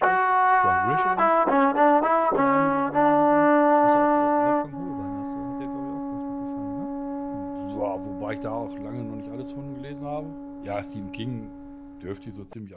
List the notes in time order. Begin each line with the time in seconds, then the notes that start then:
0.02 F#4
1.18 E4
1.48 C#4
1.75 D4
2.03 E4
2.35 C#4
2.92 D4
4.66 C#4